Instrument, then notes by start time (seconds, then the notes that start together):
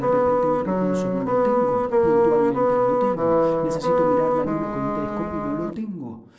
bassoon
0.00 B3
0.65 F#3
1.25 B3
1.90 A#3
2.53 B3
3.15 E3
3.81 B3
4.45 G#3